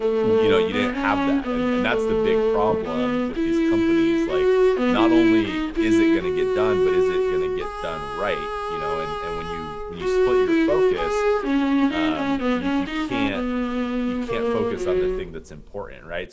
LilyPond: \new Staff \with { instrumentName = "viola" } { \time 4/4 \tempo 4 = 126 a4. b8 cis'4 b4 | a2 b4 e'4~ | e'4 fis'4 b8 e'4 dis'8 | e'4 fis'2. |
gis'1~ | gis'4 fis'4 e'8 fis'8 gis'4 | cis'4 dis'8 cis'8 b8 cis'8 dis'8 cis'8 | b2 ais4 fis4 | }